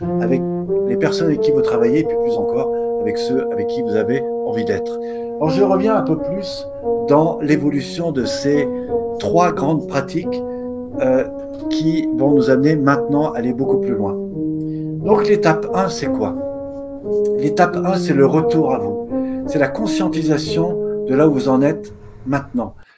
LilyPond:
\new Staff \with { instrumentName = "tuba" } { \time 4/4 \tempo 4 = 88 f4 g4 a4 ais4~ | ais1 | c'4 cis'4 ais4 fis4 | cis'8 b8 ais8 gis8 fis4 b4 |
cis'4 dis'4 a4 ais4 | g4 dis4 gis4 ais8 c'8 | cis'4 gis4 f4 ais4 | c'8 cis'8 dis'8 dis8 gis2 | }